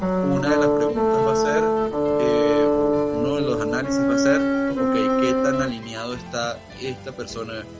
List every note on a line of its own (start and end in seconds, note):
0.00 0.43 F#3
0.43 0.90 D3
0.94 1.90 A3
1.90 3.80 D3
3.80 4.74 C#4
4.74 5.70 C4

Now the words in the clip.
una de las preguntas va a ser, eh, o uno de los análisis va a ser, ok, ¿qué tan alineado está esta persona